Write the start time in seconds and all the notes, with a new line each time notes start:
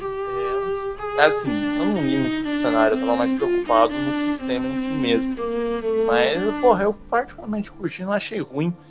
0.00 G4
0.98 G#4
1.45 D4
1.95 D#4
2.44 D4
2.89 C4
3.40 F4
3.66 D#4
3.89 D4
4.38 C4
5.37 A#3
5.82 A3
6.33 D4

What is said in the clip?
é, um, é assim, eu não li muito do cenário, eu tava mais preocupado no sistema em si mesmo. Mas, porra, eu particularmente curti, não achei ruim.